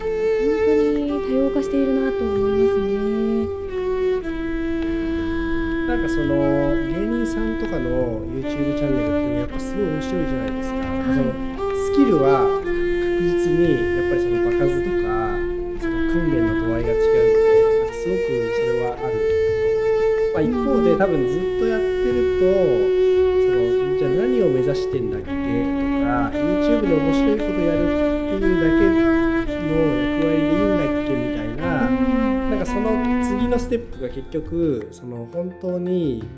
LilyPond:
\new Staff \with { instrumentName = "viola" } { \time 4/4 \tempo 4 = 57 a'4 g'2~ g'8 fis'8 | e'1 | d'4 c'2 g'4 | f'2. e'4 |
a'4 ais'4 a'4. g'8 | fis'1 | cis'4 d'8 cis'8 d'4 e'4 | d'2 c'4 b4 | }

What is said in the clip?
本当に多様化しているなと思いますね。なんかその芸人さんとかの YouTube チャンネルってでもやっぱすごい面白いじゃないですか。かそのスキルは確実にやっぱりその場数とかその訓練の度合いが違うのでなんかすごくそれはあると。まあ、一方で多分ずっとやってるとそのじゃあ何を目指してんだっけ？とか YouTube で面白いことやるっていうだけ の役割でいいんだっけ？みたいな、うん、なんかその次のステップが結局その本当に、